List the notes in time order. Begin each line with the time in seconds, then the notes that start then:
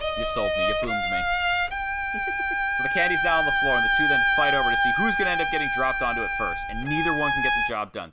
0.00 D#5
0.86 F5
1.70 G5
6.86 G#5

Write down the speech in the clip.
You sold me. You boomed me. so the candy's now on the floor, and the two then fight over to see who's going to end up getting dropped onto it first, and neither one can get the job done.